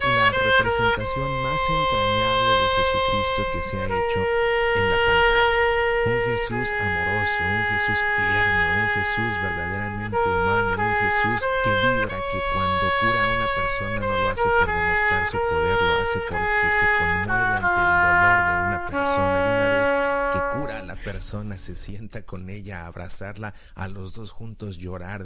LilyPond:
\new Staff \with { instrumentName = "oboe" } { \time 4/4 \tempo 4 = 92 cis''8 c''8 ais'8 c''2~ c''8~ | c''2 ais'2~ | ais'2 gis'2~ | gis'2.~ gis'8 ais'8~ |
ais'8 gis'4 c''4 cis''4.~ | cis''4. c''8 ais'8 gis'4 ais'8~ | ais'4 gis'4. fis'8 f'4~ | f'4 cis'2. | }